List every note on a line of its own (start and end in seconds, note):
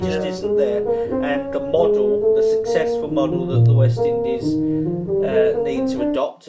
0.00 0.42 F#3
0.42 0.85 G#3
0.85 1.07 A#3
1.10 1.32 C4
1.32 1.76 C#4
1.77 2.21 G#3
2.21 2.65 A3
2.65 3.07 A#3
3.07 3.29 D#3
3.29 3.52 F3
3.52 3.96 A#2
3.96 4.41 A#3
4.42 4.84 D#3
4.84 5.07 F3
5.07 5.29 G3
5.30 5.52 A3
5.53 5.74 A#3
5.74 5.96 C4
5.97 6.16 D4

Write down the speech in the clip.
just Yeah. isn't there, and the model, the successful model that the West Indies uh, need to adopt